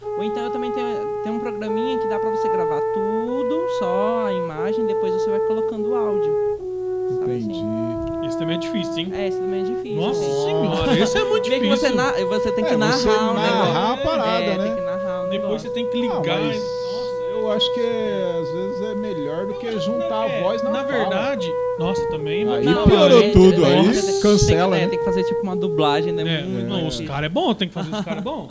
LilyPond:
\new Staff \with { instrumentName = "horn" } { \time 4/4 \tempo 4 = 73 gis'2 a'2 | b'4. a'4. gis'4 | fis'4 e'2 fis'4 | gis'4 b'2.~ |
b'4 cis''2 b'4~ | b'1 | cis''2 b'8 ais'8 gis'4~ | gis'4 g'8 gis'8 ais'4 gis'4 | }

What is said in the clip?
Ou então eu também tenho, tenho um programinha que dá pra você gravar tudo, só a imagem, depois você vai colocando o áudio. Sabe assim? Entendi. Esse também é difícil, hein? É, esse também é difícil. Nossa assim. senhora, esse é muito Vê que difícil. você, na- você tem que É, narrar você o narrar negócio. a parada, é, né? tem que narrar o Depois você tem que Ah, ligar. mas Nossa, Eu acho que é, às vezes é melhor do que Eu- juntar é, a voz na, Na fala. verdade, nossa, também. Aí não, piorou tudo, é, aí nossa, cancela, tem, é, né? tem que fazer tipo uma dublagem, né? É, Muito não, os caras é bom, tem que fazer os caras é bom.